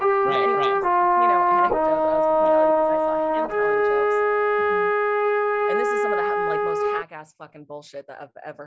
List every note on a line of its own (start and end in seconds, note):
0.00 0.83 G4
0.83 1.71 F4
1.72 3.49 D#4
3.49 7.02 G#4